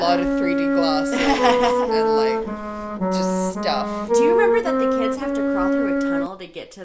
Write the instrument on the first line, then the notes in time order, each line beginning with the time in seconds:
bassoon
0.00 C#4
1.35 B3
1.86 A3
2.45 G#3
2.99 F#3
3.54 G#3
4.08 A#3
4.63 C4
5.19 C#4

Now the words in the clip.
lot of 3D glasses and like just stuff. Do you remember that the kids have to crawl through a tunnel to get to